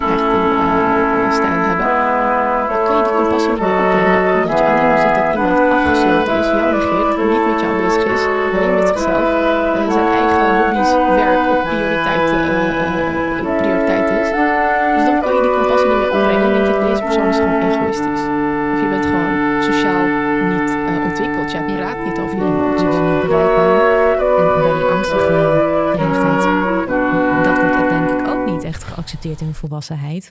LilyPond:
<<
  \new Staff \with { instrumentName = "flute" } { \time 4/4 \tempo 4 = 67 a'2 b'4 cis''4 | dis''4 e''4 fis''4 e''8 d''8 | cis''4. d''8 e''4 fis''4~ | fis''4 gis''2 e''4 |
fis''4 d''4 e''2 | fis''1~ | fis''2 e''4 d''8 cis''8 | d''4 cis''4 b'2 | }
  \new Staff \with { instrumentName = "oboe" } { \time 4/4 e'1 | a'4 gis'4 b'2 | a'2 b'4 cis''4 | b'2. a'4~ |
a'4 b'2 a'4~ | a'1~ | a'4. b'8 cis''4 b'4~ | b'4 ais'4 fis'2 | }
  \new Staff \with { instrumentName = "clarinet" } { \time 4/4 cis'2 b4 a8 e'8 | fis'4 b4 d'4 e'4~ | e'4 fis'4 e'2 | dis'4 e'2. |
d'4 fis'4 g'4 cis'4 | d'1~ | d'8 e'8 fis'2. | g'8 e'8 cis'8 d'16 e'16 d'2 | }
  \new Staff \with { instrumentName = "bassoon" } { \time 4/4 a2 gis4 a4 | fis4 e4 b8 a8 gis4 | a4 gis8 fis8 gis4 a4 | b4 e2 cis'4 |
d'4 b4 g4 a4 | d1~ | d4 d'4 ais4 b4 | e4 fis4 b,2 | }
>>